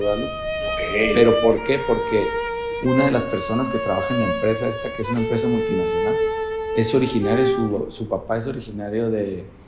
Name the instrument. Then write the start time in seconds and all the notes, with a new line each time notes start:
violin
0.00 D#5
1.02 D5
1.57 A#4
2.85 C5
3.13 C#5
5.02 B4
5.16 A4
7.20 G4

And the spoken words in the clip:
Guadalupe. Pero ¿por qué? Porque una de las personas que trabaja en la empresa esta, que es una empresa multinacional, es originario, su, su papá es originario de,